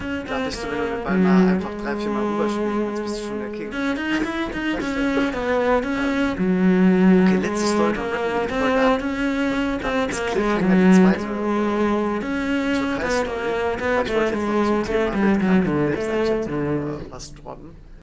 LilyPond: \new Staff \with { instrumentName = "cello" } { \time 4/4 \tempo 4 = 113 cis'8 c'8 ais4 fis4 gis4~ | gis2. cis'8 dis'8 | e'8 dis'8 cis'4 b4 cis'4 | fis2 gis4 ais4 |
c'4 cis'4. c'8 ais8 gis8 | fis4 gis2 cis'4~ | cis'8 b8 ais4 b8 a8 gis4 | a8 g8 fis8 d8 a4 d4 | }